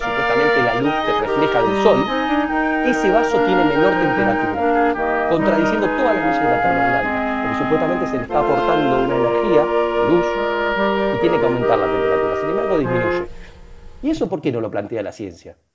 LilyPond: <<
  \new Staff \with { instrumentName = "flute" } { \time 4/4 \tempo 4 = 145 f''2 g''8 gis''8 ais''4~ | ais''4 gis''4 g''2 | f''4 g''2 f''4 | dis''2 b'8 ais'8 f''4~ |
f''4 dis''2. | f''2 d''2~ | d''1 | dis''2. c''4 | }
  \new Staff \with { instrumentName = "oboe" } { \time 4/4 d''2 dis''4 ais'4 | dis''2 ais'2~ | ais'2.~ ais'8 gis'8 | g'4 ais'4 gis'2~ |
gis'1 | c''2 ais'2~ | ais'1~ | ais'2. gis'4 | }
  \new Staff \with { instrumentName = "clarinet" } { \time 4/4 ais'2~ ais'8 gis'8 g'4~ | g'4 dis'2. | d'4 dis'2 d'4 | ais4 dis'2. |
cis'4 c'2. | f'1~ | f'2 g'4 gis'8 f'8 | g'2. f'4 | }
  \new Staff \with { instrumentName = "bassoon" } { \time 4/4 ais2 dis'4 dis4 | g4 c'8 d'8 dis'4 dis4 | ais4 dis8 f8 g8 gis8 ais4 | dis4 g4 gis4 cis8 dis8 |
f8 cis8 gis2. | a2 ais2~ | ais4 gis4 g4 ais4 | dis2. f4 | }
>>